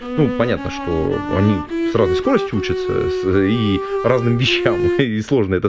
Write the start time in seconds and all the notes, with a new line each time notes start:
0.01 B3
0.56 C#4
1.10 D4
1.69 E4
1.95 F#4
2.23 G4
2.53 F#4
3.32 G4
4.46 F4